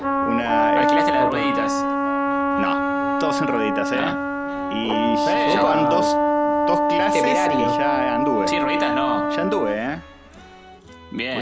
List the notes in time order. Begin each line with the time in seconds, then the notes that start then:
0.00 C#4
0.47 D4
1.33 C#4
4.90 D4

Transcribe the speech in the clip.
Una. Alquilaste la de rueditas. No, todos en rueditas, ¿eh? Ah. Y ya Eh. van dos, dos clases Temerario. y ya anduve. Sí, rueditas no. Ya anduve, ¿eh? Bien.